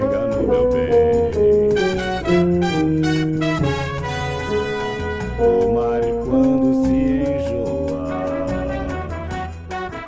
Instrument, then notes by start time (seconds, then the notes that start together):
tuba
0.00 C#4
0.47 B3
0.89 A#3
1.34 G#3
1.77 F#3
2.27 F3
2.69 D#3
3.59 C#3
4.47 G#3
5.37 A#3
6.30 C4
7.17 C#4